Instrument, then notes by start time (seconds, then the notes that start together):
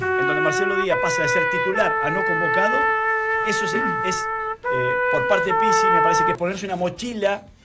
trumpet
0.01 F#4
0.90 B4
1.74 A4
4.63 B4
5.48 A4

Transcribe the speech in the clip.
en donde Marcelo Díaz pasa de ser titular a no convocado, eso es, es, eh, por parte de Pisi, me parece que es ponerse una mochila